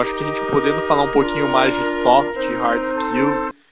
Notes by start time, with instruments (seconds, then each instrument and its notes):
0.00 bassoon D#4, clarinet G4, oboe A#4, flute D#5
1.15 bassoon D4, clarinet F4, flute A#4
2.34 bassoon C4, clarinet D#4, flute C5
2.95 oboe A4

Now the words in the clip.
Acho que a gente podendo falar um pouquinho mais de soft e hard skills,